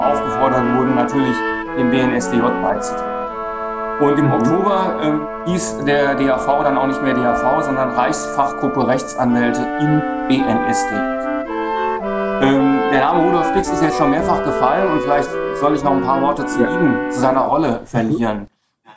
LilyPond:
<<
  \new Staff \with { instrumentName = "flute" } { \time 4/4 \tempo 4 = 110 cis''2. b'4 | a'4 b'4 cis''2~ | cis''2. d''4~ | d''1~ |
d''4 fis''2 g''4 | e''4 a''4 e''4 fis''4 | g''4 fis''4 e''4 d''8 cis''8~ | cis''2 b'2 | }
  \new Staff \with { instrumentName = "oboe" } { \time 4/4 e'2 a'4 gis'4 | fis'4 e'2.~ | e'2. f'4~ | f'1~ |
f'4 a'2 g'4~ | g'4 c''4 b'4 c''4 | b'4 a'8 d''8 b'2~ | b'4 ais'4 fis'2 | }
  \new Staff \with { instrumentName = "clarinet" } { \time 4/4 a8 b8 cis'8 d'8 e'4. d'8 | cis'4 b4 a2~ | a1~ | a1~ |
a4 d'2. | c'8 d'8 e'8 fis'8 g'4 a'4 | d'8 e'8 fis'4 g'4 fis'4 | g'4 fis'8 e'8 d'2 | }
  \new Staff \with { instrumentName = "bassoon" } { \time 4/4 a,4 a2 e4 | fis4 gis4 a2~ | a2 a,4 d4~ | d1~ |
d4 d'4 c'4 b4 | c'4 a4 g4 a4 | b8 cis'8 d'8 b8 g8 a8 b4 | e4 fis4 b,2 | }
>>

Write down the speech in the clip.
aufgefordert wurden, natürlich dem BNSDJ beizutreten. Und im mhm. Oktober ähm, hieß der DAV dann auch nicht mehr DAV, sondern Reichsfachgruppe Rechtsanwälte im BNSDJ. Ähm, der Name Rudolf Dix ist jetzt schon mehrfach gefallen und vielleicht soll ich noch ein paar Worte zu ja. ihm, zu seiner Rolle verlieren.